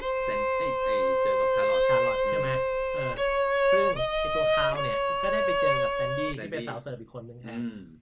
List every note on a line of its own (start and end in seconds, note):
0.00 3.16 C5
3.16 3.95 C#5
3.95 4.74 D#5
4.76 6.34 C#5